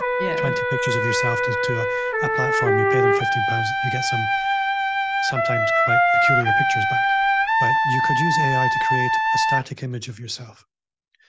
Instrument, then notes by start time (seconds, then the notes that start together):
trumpet
0.00 B4
2.13 A4
2.65 G4
3.19 G5
5.35 E5
5.88 F5
6.44 G5
7.46 A5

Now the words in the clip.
yeah. 20 pictures of yourself to, to a, a platform, you pay them 15 pounds, you get some sometimes quite peculiar pictures back. But you could use AI to create a static image of yourself.